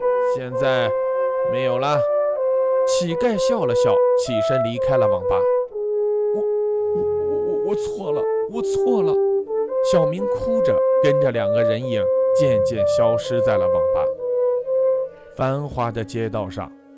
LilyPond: \new Staff \with { instrumentName = "horn" } { \time 4/4 \tempo 4 = 127 b'4 c''2. | d''4 c''4. b'8 c''8 b'8~ | b'4 e''4 c''4 b'4 | gis'1~ |
gis'4 a'4 g'2 | a'8 c''4 b'8 c''2 | d''4 c''2 d''4 | c''2 b'4 c''4 | }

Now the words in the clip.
现在没有了。乞丐笑了笑，起身离开了网吧。我我我我错了，我错了！小明哭着跟着两个人影渐渐消失在了网吧。繁华的街道上，